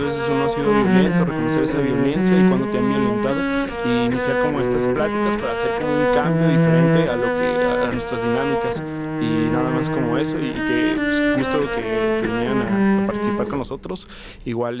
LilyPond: \new Staff \with { instrumentName = "cello" } { \time 4/4 \tempo 4 = 142 ais4. gis8 fis8 f8 dis4 | cis4 fis4 gis4.~ gis16 cis'16~ | cis'8. ais4 b4 b,4 gis16~ | gis8. ais4 b4 e4~ e16~ |
e8. b2 ais4~ ais16~ | ais8. dis2.~ dis16~ | dis4 dis'4 d'4 c'8 ais8 | a4 ais8 gis8 g4 gis4 | }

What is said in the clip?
veces uno ha sido violento, reconocer esa violencia y cuando te han violentado y iniciar como estas pláticas para hacer como un cambio diferente a lo que a, nuestras dinámicas y nada más como eso y, y que pues, gusto que, que vinieran a, a participar con nosotros igual